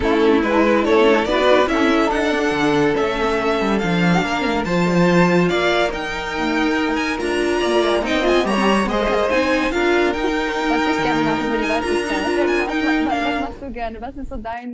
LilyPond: <<
  \new Staff \with { instrumentName = "violin" } { \time 4/4 \tempo 4 = 142 a'4 b'4 cis''4 d''4 | e''4 fis''2 e''4~ | e''4 f''2 a''4~ | a''4 f''4 g''2~ |
g''8 gis''8 ais''2 g''8 gis''8 | ais''4 dis''4 gis''4 f''4 | g''2.~ g''8 gis''8 | ais''4. gis''8 g''4 f''4 | }
  \new Staff \with { instrumentName = "violin" } { \time 4/4 e'2 a'4 b'4 | a'1~ | a'2 ais'4 c''4~ | c''4 d''4 ais'2~ |
ais'2 d''4 dis''4 | cis''4 c''2 ais'4~ | ais'1~ | ais'1 | }
  \new Staff \with { instrumentName = "viola" } { \time 4/4 cis'4 e'2 fis'4 | e'4 d'2 cis'4~ | cis'4 d'2 f'4~ | f'2 dis'2~ |
dis'4 f'2 dis'8 f'8 | g'4 gis'4 dis'4 f'4 | dis'1 | f'8 dis'8 f'4 dis'4 d'4 | }
  \new Staff \with { instrumentName = "cello" } { \time 4/4 a4 gis4 a4 b4 | cis'4 d'4 d4 a4~ | a8 g8 f4 ais4 f4~ | f4 ais4 dis'2~ |
dis'4 d'4 ais4 c'4 | g4 gis8 ais8 c'4 d'4 | dis'2 dis4 dis'4 | d'2 dis'4 ais4 | }
>>